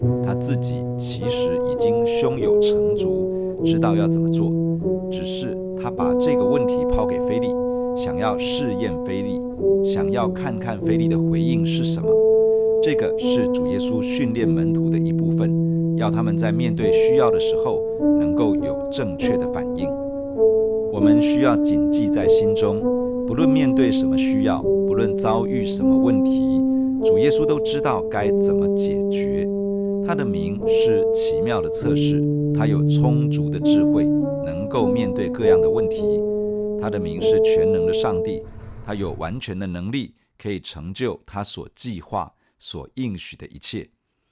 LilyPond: \new Staff \with { instrumentName = "tuba" } { \time 4/4 \tempo 4 = 50 b,4 b8 ais8 gis8 fis8 e4 | fis4 b2. | g8 fis8 e4 a4 b4 | e2 a4 d'8 cis'8 |
b8 cis'8 a8 d'4 a8 b8 c'8~ | c'8 g4 c'4 a4 g8~ | g4. a4 d4. | d'8 cis'8 b8 a8 gis4 a4 | }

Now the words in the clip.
他自己其实已经胸有成竹，知道要怎么做。只是他把这个问题抛给菲利，想要试验菲利，想要看看菲利的回应是什么。这个是主耶稣训练门徒的一部分，要他们在面对需要的时候，能够有正确的反应。我们需要谨记在心中，不论面对什么需要，不论遭遇什么问题，主耶稣都知道该怎么解决。他的名是奇妙的测试，他有充足的智慧，能够面对各样的问题。他的名是全能的上帝，他有完全的能力，可以成就他所计划、所应许的一切。